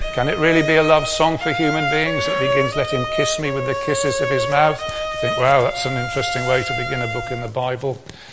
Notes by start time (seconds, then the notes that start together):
0.01 D#5
1.40 F5
2.05 C#5
2.71 D#5
3.43 C#5
4.78 D#5
5.48 F5